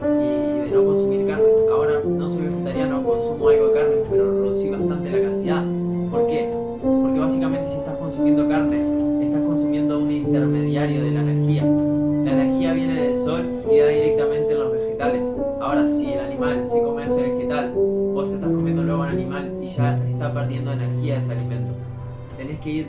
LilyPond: \new Staff \with { instrumentName = "tuba" } { \time 4/4 \tempo 4 = 88 d'4 g4 a4 f4 | c'8 ais8 a4 g4 f8 g8 | f4 ais4 c'4 cis'4 | d'2. d4~ |
d4 d'4 c'4 b4 | a2 b8 cis'8 d'8 cis'8 | b8 ais8 b4 g4 e4 | fis4 b,2. | }